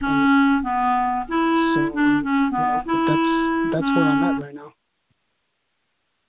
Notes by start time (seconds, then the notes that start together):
0.01 C#4
0.63 B3
1.28 E4
1.93 D4
2.22 C#4
2.50 B3
2.85 E4
3.77 C#4